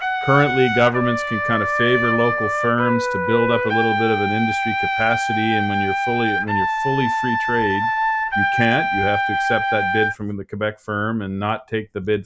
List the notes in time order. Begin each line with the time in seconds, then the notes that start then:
0.00 F#5
0.93 D5
2.78 B4
3.69 G5
6.47 A5
8.31 G5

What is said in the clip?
currently governments can kind of favor local firms to build up a little bit of an industry capacity and when you're fully when you're fully free trade you can't. You have to accept that bid from the Quebec firm and not take the bid